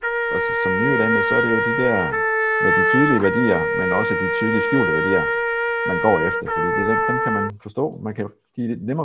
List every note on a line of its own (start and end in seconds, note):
0.02 2.12 A#4
2.12 3.19 A4
3.23 6.44 A#4
6.46 7.50 A4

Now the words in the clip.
Og så, som nyuddannet, så er det jo de der med de tydelige værdier, men også de tydelige skjulte værdier, man går efter, fordi det, dem, dem kan man forstå, man kan, de er nemmere